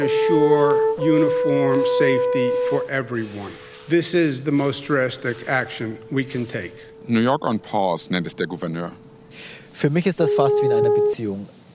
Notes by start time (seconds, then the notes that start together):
0.00 A4
0.97 B4
2.90 A4
10.18 G#4